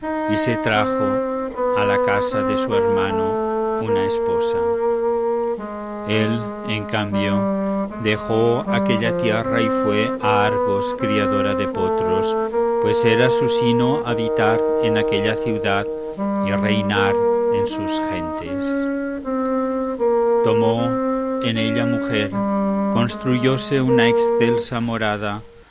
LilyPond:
\new Staff \with { instrumentName = "bassoon" } { \time 4/4 \tempo 4 = 78 dis'4 c'4 b4 c'8 ais8 | a4 ais2~ ais16 gis8.~ | gis4~ gis16 g4 gis4 g8 f16~ | f16 c'4 b4 c'4 a8.~ |
a16 ais2 dis4.~ dis16~ | dis4 g4 ais4 dis'4 | cis'4 c'4 ais4 c'4 | cis'4 g4 gis4 ais4 | }